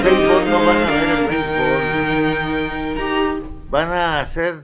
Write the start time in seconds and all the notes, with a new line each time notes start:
0.00 C4 D#4 G4 D#5
0.25 A#3
0.44 G#3 C5 F5
0.85 A#3 D4 A#4
1.28 D#3 D#4 G5
2.95 D#4 G4 A#5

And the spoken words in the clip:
béisbol no van a ver el béisbol, van a hacer